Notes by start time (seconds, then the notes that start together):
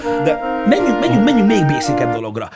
0.00 A#3 D4 A#4 F5
0.39 C4 D#4
0.75 D4 F4
1.10 A#3 D4
1.46 D#4 G5
1.82 D4 F4 F5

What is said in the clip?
De Menjünk, menjünk, menjünk még basicebb dologra.